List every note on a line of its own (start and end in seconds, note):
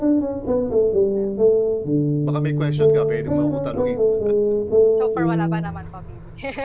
0.00 0.20 D4
0.20 0.44 C#4
0.47 0.70 B3
0.71 0.92 A3
0.92 1.37 G3
1.37 1.84 A3
1.85 2.78 D3
2.78 3.25 A3
3.27 3.50 D4
3.50 3.74 C#4
3.76 3.97 B3
3.97 4.20 A3
4.20 4.66 G#3
4.70 5.15 A3
5.15 5.62 E3